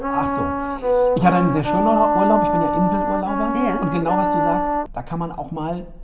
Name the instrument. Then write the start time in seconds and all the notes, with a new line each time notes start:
trombone
0.00 C#4
0.80 B3
1.22 C#4
1.63 D4
3.24 C#4
4.07 D4